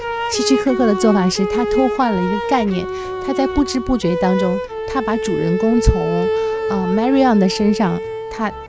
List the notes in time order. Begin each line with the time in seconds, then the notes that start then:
0.00 A#4
0.33 G#4
0.67 F#4
1.35 G#4
2.01 A#4
2.69 F#4
4.02 B4
4.67 A4